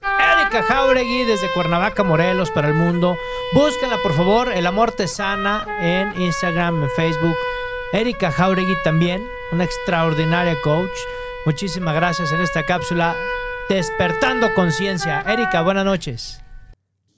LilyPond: \new Staff \with { instrumentName = "oboe" } { \time 4/4 \tempo 4 = 122 g'4 a'8 b'8 c''2 | b'4 a'4 b'2~ | b'2~ b'8 dis''4 gis'8~ | gis'8 cis''4 b'2~ b'8~ |
b'8 cis''2 b'4.~ | b'1 | cis''2 b'2 | a'2~ a'8 g'8 fis'4 | }